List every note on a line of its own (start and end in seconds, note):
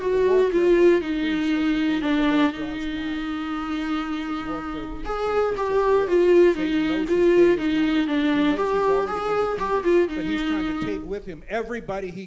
0.00 0.50 F#4
0.52 1.01 F4
1.01 2.01 D#4
2.01 2.51 D4
2.51 5.04 D#4
5.04 5.55 G#4
5.57 6.07 G4
6.07 6.54 F4
6.54 7.05 D#4
7.08 7.57 F4
7.57 8.07 D#4
8.07 8.57 D4
8.57 9.07 G4
9.07 9.57 G#4
9.59 9.83 G4
9.83 10.08 F4
10.08 11.09 D#4